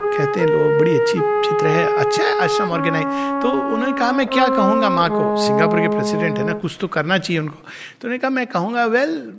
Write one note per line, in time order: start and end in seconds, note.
0.00 0.38 G#4
0.38 1.16 A#4
1.16 2.70 G#4
2.70 4.26 C#4
4.27 5.05 C4
5.06 6.62 G#3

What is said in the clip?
कहते हैं, लोग, बड़ी अच्छी चित्र है अच्छा है, आश्रम ऑर्गेनाइज तो उन्होंने कहा, मैं क्या कहूँगा माँ को? सिंगापुर के प्रेसिडेंट है ना, कुछ तो करना चाहिए उनको. तो उन्होंने कहा, मैं कहूँगा well